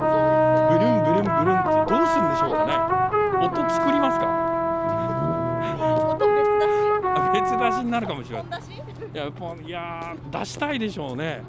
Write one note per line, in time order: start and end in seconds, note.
0.00 1.24 D#4
1.25 1.45 E4
1.45 1.66 F#4
1.66 1.86 D#4
1.88 2.50 E4
2.51 2.68 D#4
2.68 2.89 E4
2.89 3.09 F#4
3.11 3.32 G#4
3.32 3.52 F#4
3.52 5.78 E4
5.78 6.19 D#4
6.19 7.02 G#4
7.02 7.85 F#4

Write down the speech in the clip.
そうですよね。ブルンブルンブルンってどうするんでしょうかね。音作りますか？音別だし？あ別出しになるかもしれない。いやいやー出したいでしょうね。